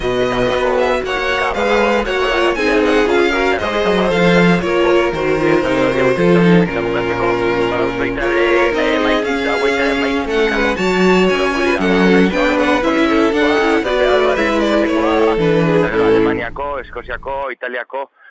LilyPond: <<
  \new Staff \with { instrumentName = "violin" } { \time 4/4 \tempo 4 = 117 dis''4. e''8 fis''4 f''4 | fis''4 gis''8 fis''8 f''4 dis''4 | f''4 cis''4 c''2~ | c''4 ais'2. |
cis''4 dis''4 f''2 | fis''4 a''4 gis''4 fis''4 | g''8 fis''8 e''4 fis''4 d''4 | e''8 d''8 cis''4 b'4 a'4 | }
  \new Staff \with { instrumentName = "violin" } { \time 4/4 b'2 cis''4 b'4 | cis''4 gis'4. ais'8 c''4~ | c''4 ais'2. | a'4 f'2. |
ais'4. gis'2~ gis'8 | a'8 b'8 cis''4.~ cis''16 b'16 a'4 | b'4. a'4. b'4~ | b'4. a'4 gis'8 e'4 | }
  \new Staff \with { instrumentName = "viola" } { \time 4/4 fis'2. gis'4 | fis'8 f'8 dis'4 f'8 fis'8 gis'4 | a'4 f'4 fis'8 f'8 dis'8 fis'8 | f'8 dis'8 cis'2. |
f'4 dis'4 cis'2~ | cis'4 fis'4. f'8 cis'4 | d'4 e'4 d'8 e'8 fis'4 | e'2 d'4 cis'4 | }
  \new Staff \with { instrumentName = "cello" } { \time 4/4 b,4 b4 ais4 gis4 | ais4 c'4 cis'4 gis8 fis8 | f4 ais4 dis4 c4 | f4 ais,2. |
ais4 c'4 cis'2 | a8 gis8 fis4 cis'4 fis4 | b4 cis'4 d'8 cis'8 b8 a8 | gis4 a4 e4 a,4 | }
>>